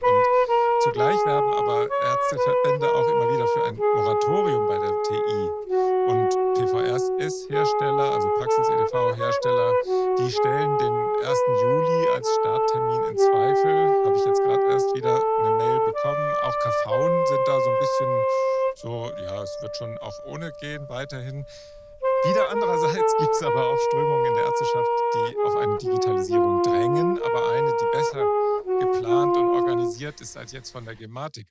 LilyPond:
\new Staff \with { instrumentName = "saxophone" } { \time 4/4 \tempo 4 = 64 b'8 ais'8 gis'4 cis''8 b'8 ais'4 | gis'2 fis'2 | gis'4 a'8 b'16 cis''16 b'8 fis'8 gis'4 | b'4 a'4 g'2 |
a'4 d''4 c''2 | d''2.~ d''8 c''8 | ais'8 a'8 ais'2 gis'8 fis'8 | f'4 ais'4 gis'8 fis'8 f'4 | }